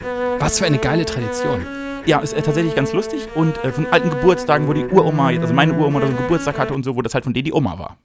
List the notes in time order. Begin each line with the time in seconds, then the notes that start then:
0.02 B3
0.40 A3
1.19 B3
1.62 C#4
2.05 A3
3.27 A#3
3.69 B3
4.48 B2
4.91 E3
5.91 A3
6.11 B3
6.32 C#4
6.51 A3